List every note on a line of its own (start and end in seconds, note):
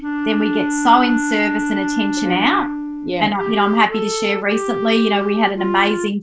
0.00 3.33 D4
3.35 3.88 G4
3.88 4.43 A4
4.46 5.55 G4
5.55 6.10 F4